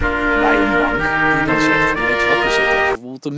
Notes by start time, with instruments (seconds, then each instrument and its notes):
0.00 cello A#3 D4, oboe F4, trumpet A#4
0.98 cello D#3 D#4, oboe G4
1.46 oboe A4, trumpet C5
1.95 cello A#3 F4, oboe A#4, trumpet D5
2.42 cello G4, trumpet D#5